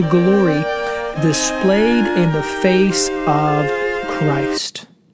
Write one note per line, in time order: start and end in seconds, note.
0.00 0.57 C4
0.00 1.13 A#4
0.00 1.15 D5
0.00 1.15 G5
0.57 1.14 A#3
1.13 1.71 C4
1.13 1.71 D#4
1.13 1.70 D#5
1.13 2.30 G#5
1.70 2.30 D4
1.70 2.30 F4
1.70 2.86 A#4
2.30 3.46 D#4
2.30 3.44 G4
2.30 2.87 G5
2.87 4.58 C5
2.87 4.58 F5
3.44 4.01 F4
3.44 4.02 G#4
4.01 4.58 D#4
4.01 4.58 G4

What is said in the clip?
glory displayed in the face of Christ.